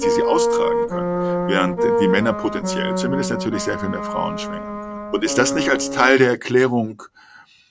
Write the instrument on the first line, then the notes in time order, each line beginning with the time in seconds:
bassoon
0.00 A#3
0.89 F3
1.76 A#3
2.18 G#3
2.61 F#3
3.50 G#3
5.23 C#3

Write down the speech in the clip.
die sie austragen können, während die Männer potenziell zumindest natürlich sehr viel mehr Frauen schwängern können. Und ist das nicht als Teil der Erklärung